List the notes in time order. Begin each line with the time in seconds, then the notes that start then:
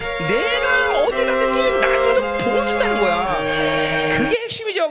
0.00 A#3 A#4 C#5 F5
0.53 G#4
1.09 C4 G4 C5 E5
1.67 A#3
2.16 G#3 G#4 F5
2.72 C#5
3.26 D#3 A#4 G5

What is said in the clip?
내가 어딜 갔든지 날 쪽에서 복을 준다는 거야. 그게 핵심이죠.